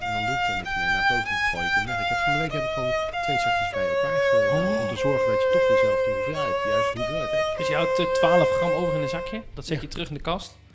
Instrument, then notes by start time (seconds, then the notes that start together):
violin
0.00 F5
0.65 G5
1.25 G#5
1.55 G5
1.87 F5
2.50 D#5
3.12 F5
3.73 C#5
4.95 C5
6.34 C#5
6.96 D#5
7.57 C5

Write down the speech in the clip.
En dan doe ik er niks mee. Na verloop gooi ik hem weg. Ik heb, van de week heb ik gewoon twee zakjes bij elkaar gedaan. Om te zorgen dat je toch dezelfde hoeveelheid, juist hoeveelheid hebt. Dus je houdt eh, 12 gram over in een zakje. Dat zet Ja. je terug in de kast.